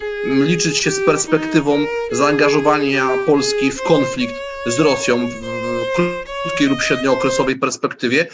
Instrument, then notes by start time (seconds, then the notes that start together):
violin
0.00 G#4
0.83 G4
1.25 D#4
1.70 A#4
2.09 G#4
2.91 G4
3.33 G#4
3.75 C5
4.18 C#5
5.41 C5
6.25 C#5
6.65 D#5
7.07 C5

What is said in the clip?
liczyć się z perspektywą zaangażowania Polski w konflikt z Rosją w krótkiej lub średniookresowej perspektywie?